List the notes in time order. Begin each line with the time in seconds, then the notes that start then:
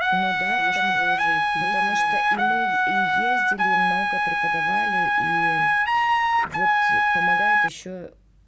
0.00 F#5
1.18 G#5
2.37 F#5
3.58 G#5
5.86 A#5
6.52 G#5